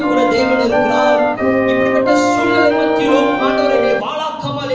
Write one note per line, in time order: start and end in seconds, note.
0.00 0.34 D4
0.00 0.35 F4
0.00 0.36 B4
0.00 0.67 F5
0.36 0.69 C4
0.36 0.69 D#4
0.36 0.69 C5
0.69 1.36 B3
0.69 1.38 D4
0.69 1.35 D5
0.69 1.18 G5
1.18 1.35 F5
1.36 2.05 C4
1.36 2.04 G4
1.36 2.36 C5
1.36 2.03 D#5
2.04 2.71 D4
2.04 2.69 F4
2.04 2.70 F5
2.36 3.36 A#4
2.69 3.03 D#4
2.69 4.01 G5
3.03 3.37 D4
3.03 3.38 F4
3.37 3.70 C4
3.37 4.01 G4
3.37 3.69 D#5
3.69 4.01 A#3
3.69 4.01 D5